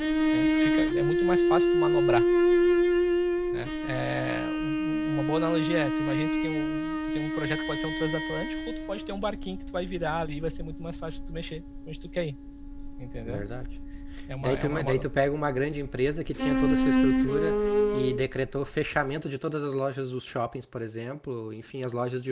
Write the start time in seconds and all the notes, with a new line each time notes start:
0.00 D#4
0.90 F4
3.64 D#4
9.08 C#4
16.38 C4
17.28 G#3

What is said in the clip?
Né? Tu fica, é muito mais fácil tu manobrar. Né? É, uma boa analogia é, tu imagina que tu tem, um, tu tem um projeto que pode ser um transatlântico, ou tu pode ter um barquinho que tu vai virar ali e vai ser muito mais fácil tu mexer onde tu quer ir. Entendeu? Verdade. É uma, daí, tu, é uma... daí tu pega uma grande empresa que tinha toda essa estrutura e decretou fechamento de todas as lojas dos shoppings, por exemplo, enfim, as lojas de